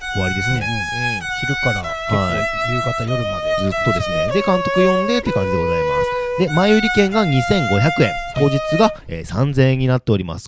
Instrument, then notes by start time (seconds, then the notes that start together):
violin
0.00 F#5
0.60 G#5
1.20 F#5
1.83 E5
3.07 D#5
3.71 E5
3.99 D#5
4.30 C#5
5.24 B4
6.46 F#5
7.11 F5
8.34 D#5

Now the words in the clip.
終わりですね、うんうん。うん。昼からはい。結構夕方夜までずっとですね。で監督呼んでって感じでございます。で前売り券が2500円。当日が、えー3000円になっております。